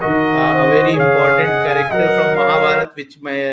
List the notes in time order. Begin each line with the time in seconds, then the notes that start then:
0.00 D#3 F#4 A#4 D#5
0.52 C5
0.92 C#3 G#4 C#5 F5
1.43 D#5 F#5
1.65 F5 G#5
1.89 F#3 A#4 D#5 F#5
2.35 C#5 F5